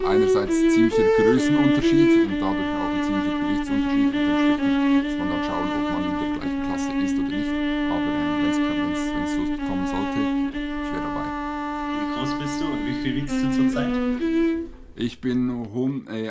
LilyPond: \new Staff \with { instrumentName = "viola" } { \time 4/4 \tempo 4 = 131 fis'4 e'4 a'4 d'4 | e'4 d'2. | cis'4 d'4 cis'4 d'4~ | d'2 cis'2 |
d'1~ | d'4 cis'2 d'4~ | d'1~ | d'4 c'4 b4 e'4 | }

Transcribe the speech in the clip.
einerseits ziemlicher Größenunterschied und dadurch auch ein ziemlicher Gewichtsunterschied und dementsprechend muss man dann schauen, ob man in der gleichen Klasse ist oder nicht. Aber äh, wenn es so kommen sollte, ich wäre dabei. Wie groß bist du und wie viel wiegst du zurzeit? Ich bin äh,